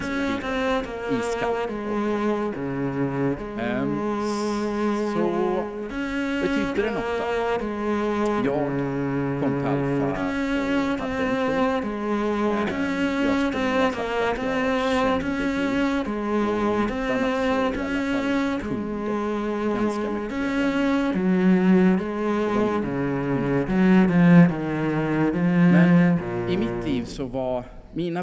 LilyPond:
\new Staff \with { instrumentName = "cello" } { \time 4/4 \tempo 4 = 71 cis'8 c'8 ais4 gis4 cis4 | gis2. cis'4 | ais4 gis4 cis2 | cis'4 c'4 gis4 cis'4 |
c'8 ais8 c'4 cis'4 gis4 | c'4 cis'4 gis2 | cis'4 fis4 gis4 cis4 | fis8 f8 dis4 f4 ais,4 | }